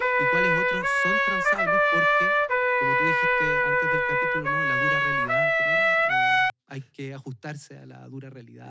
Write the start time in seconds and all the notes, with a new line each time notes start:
0.00 B4
0.82 C#5
1.44 D5
1.57 E5
1.66 D5
2.49 B4
4.44 C#5
5.28 E5
6.09 F#5